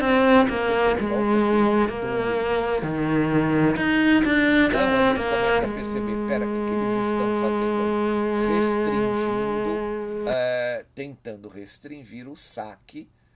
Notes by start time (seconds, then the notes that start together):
0.00 C4
0.49 A#3
1.00 G#3
1.88 A#3
2.82 D#3
3.76 D#4
4.24 D4
4.73 C4
5.16 A#3
5.63 G#3